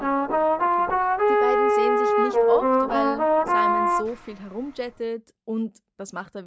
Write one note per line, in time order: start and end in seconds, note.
0.00 0.29 C#4
0.31 0.59 D#4
0.59 0.88 F4
0.90 1.18 F#4
1.18 2.32 G#4
2.32 2.59 A#3
2.59 2.88 C4
2.91 3.18 C#4
3.18 3.46 D#4
3.46 4.04 F4